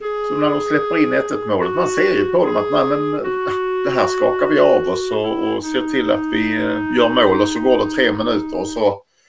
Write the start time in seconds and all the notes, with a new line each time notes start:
0.00 G#4
1.57 F#4
2.40 G#4
3.20 F#4
5.20 E4
5.60 D#4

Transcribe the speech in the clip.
Som när de släpper in 1-1 målet. Man ser ju på dem att nej men det här skakar vi av oss och, och ser till att vi eh, gör mål och så går det tre minuter och så